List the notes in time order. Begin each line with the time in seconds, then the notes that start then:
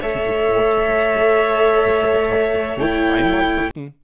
0.00 A3 A4 C#5 E5
2.78 E4 G5